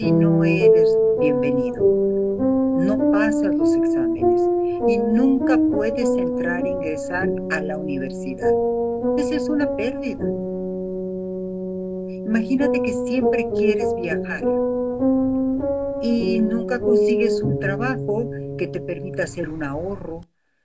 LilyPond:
\new Staff \with { instrumentName = "tuba" } { \time 4/4 \tempo 4 = 100 e4 a4 b4 g4 | c'4 d'4 e'4 f'4 | ais4 dis'8 cis'8 b4 cis'4 | fis2 ais4 b4 |
cis'4 fis2.~ | fis4 b4 ais8 gis8 ais8 fis8 | b4 c'4 cis'4 fis4 | gis4 cis2. | }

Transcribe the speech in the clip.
y no eres bienvenido. No pasas los exámenes y nunca puedes entrar ingresar a la universidad. Esa es una pérdida. Imagínate que siempre quieres viajar y nunca consigues un trabajo que te permita hacer un ahorro